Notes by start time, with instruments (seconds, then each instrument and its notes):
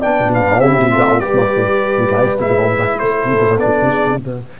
0.00 tuba B3, trombone D4, horn D5, trumpet G5
0.32 horn B4, trumpet F5
0.59 tuba C4, trombone E4, horn G4, trumpet E5
0.90 trombone F4, horn A4
1.19 tuba G3, trombone G4, horn B4, trumpet D5
2.38 tuba G#3, trombone E4, trumpet E5
2.98 tuba A3, horn A4, trumpet C5
3.57 tuba B3, trombone D4, trumpet D5
3.88 horn G#4